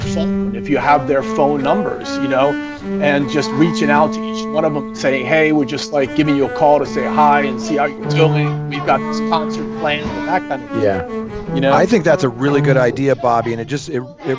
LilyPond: \new Staff \with { instrumentName = "double bass" } { \time 4/4 \tempo 4 = 149 g2 c'4 a4 | b4 cis'4 d'4 g4 | a1~ | a2. d'8 cis'8 |
b4 a2. | d2 a2~ | a4 d'4. cis'8 b8 a8 | gis8 e8 a8 gis8 fis4 d4 | }